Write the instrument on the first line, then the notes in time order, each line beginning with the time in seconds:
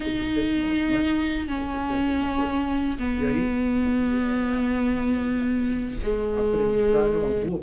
viola
0.00 D#4
1.48 C#4
2.98 B3
6.02 G#3